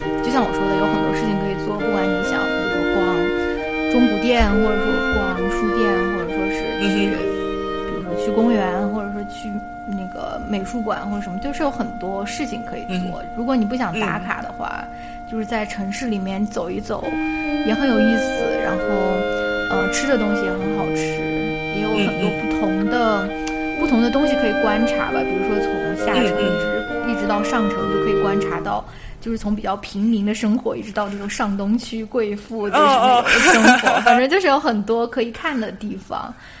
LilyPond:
<<
  \new Staff \with { instrumentName = "oboe" } { \time 4/4 \tempo 4 = 67 ais'2 f''2 | g''4 f''4 d''4 g''4 | dis''4 f''2.~ | f''1~ |
f''2. g''4~ | g''4 f''2 g''4~ | g''4. f''8 g''2~ | g''4 f''4. dis''4. | }
  \new Staff \with { instrumentName = "horn" } { \time 4/4 g'2 ais'2~ | ais'4 c''4 ais'2~ | ais'4 c''4 ais'2~ | ais'1~ |
ais'1 | c''2 ais'2~ | ais'2. d''4 | g'4 c''4 ais'2 | }
  \new Staff \with { instrumentName = "viola" } { \time 4/4 dis'2 d'8 dis'8 f'4 | dis'4 c'4 f'4 dis'4~ | dis'2 d'2~ | d'1~ |
d'2. dis'4~ | dis'2 d'4 dis'4~ | dis'2. d'4 | dis'2 d'4 g'4 | }
  \new Staff \with { instrumentName = "tuba" } { \time 4/4 dis2 ais8 c'8 d'4 | dis'4 a4 ais4 dis'4 | g4 gis4 ais2~ | ais1~ |
ais2. dis'8 d'8 | c'8 ais8 gis4 ais4 dis4~ | dis4 dis'4. d'8 c'8 b8 | c'8 ais8 gis4 ais4 dis4 | }
>>